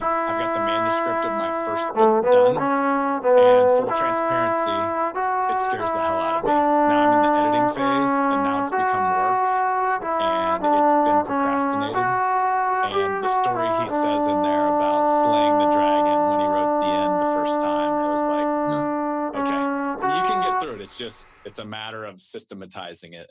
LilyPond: \new Staff \with { instrumentName = "trombone" } { \time 4/4 \tempo 4 = 93 e'2. a8 b8 | cis'4 b4 e'2 | fis'4 e'4 d'2 | cis'4. fis'2 e'8~ |
e'8 d'4 cis'4 fis'4. | g'8 fis'8 e'8 d'2~ d'8~ | d'1~ | d'2 cis'4 fis'4 | }